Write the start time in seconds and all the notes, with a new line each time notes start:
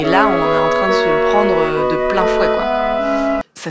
0.00 C#4 G#4 C#5 E5
0.41 B3
0.86 A#3 F#4
1.73 B3 B4 D#5
2.15 A3
2.56 G#3 B3 E5
2.99 C#4